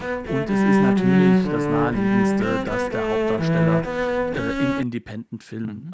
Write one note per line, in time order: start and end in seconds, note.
0.00 0.24 B3
0.26 0.48 A3
0.48 0.96 G3
0.96 1.44 F#3
1.44 1.92 D3
1.94 2.42 G3
2.43 2.67 C4
2.67 2.91 B3
2.91 3.38 A3
3.38 3.84 E3
3.84 4.32 B3
4.37 4.83 C#4